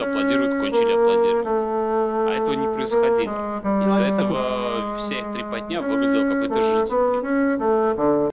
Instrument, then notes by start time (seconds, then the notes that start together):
bassoon
0.00 C#4
0.71 A#3
1.44 A3
2.90 A#3
3.24 G#3
3.63 G3
4.33 G#3
5.79 C#4
6.49 A3
6.89 B3
7.22 C#4
7.58 A3
7.96 D3